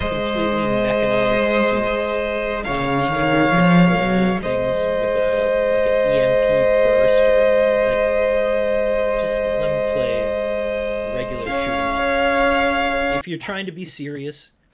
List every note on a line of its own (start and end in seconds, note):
0.00 2.65 G#3
0.00 13.21 G#4
0.00 2.64 C5
0.00 2.63 D#5
2.63 3.07 C#3
2.63 4.42 C#5
2.63 4.40 F5
3.07 3.51 D#3
3.51 3.95 F3
4.00 4.39 F#3
4.39 11.45 G#3
4.39 11.48 C5
4.39 11.45 D#5
11.45 13.21 C#4
11.45 13.21 C#5
11.45 13.21 F5